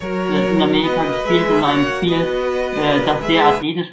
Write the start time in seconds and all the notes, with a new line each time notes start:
0.00 F#3 F#4 A#4 C#5
0.82 B3 B4 D#5
1.03 A#3
1.24 G#3 G#4 E5
1.61 A#3 F#4 C#5 F#5
2.07 B3 B4 D#5
2.77 A#3
3.20 G#3 G#4 E5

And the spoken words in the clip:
äh, in Amerika gespielt, in einem Spiel, äh, das sehr athletisch